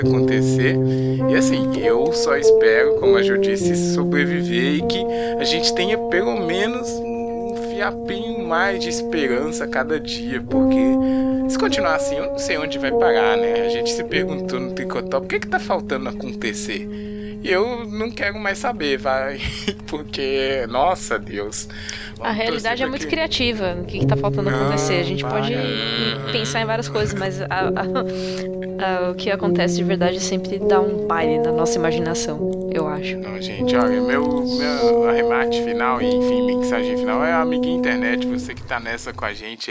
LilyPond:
\new Staff \with { instrumentName = "tuba" } { \time 4/4 \tempo 4 = 50 c4 c'8 ais8 a8 g8 f4 | ais1~ | ais8. c'4 cis'4 ais4 fis16~ | fis8. gis2.~ gis16~ |
gis1 | cis2. fis4~ | fis8 f8 fis8 gis8 ais4 fis4 | b4 ais4 b2 | }